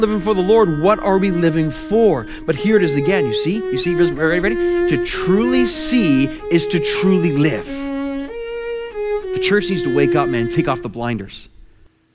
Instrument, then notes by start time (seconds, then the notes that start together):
viola
0.00 D#4
2.54 G#4
3.53 F#4
3.84 F4
4.17 D#4
4.44 F4
5.12 F#4
5.41 F4
5.72 D#4
6.39 G#4
7.66 C#4
8.27 A#4
8.91 G#4
9.22 F#4
9.57 F4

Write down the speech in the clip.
living for the Lord, what are we living for? But here it is again. You see? You see? Ready? Ready? To truly see is to truly live. The church needs to wake up, man, take off the blinders.